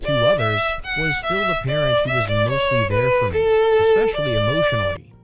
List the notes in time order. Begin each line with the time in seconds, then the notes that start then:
0.04 D5
0.38 E5
0.84 F#5
1.23 E5
1.68 D5
2.06 E5
2.28 D5
2.48 C#5
2.89 B4
3.33 A4
4.13 D5